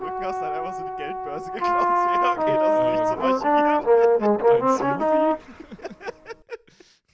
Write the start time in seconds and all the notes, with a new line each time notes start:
0.00 F#4
1.60 F4
2.37 D#4
3.20 C4
3.43 D4
3.83 A#3
4.19 G#3
4.40 A#3
4.59 C4
4.81 C#4
4.99 D#4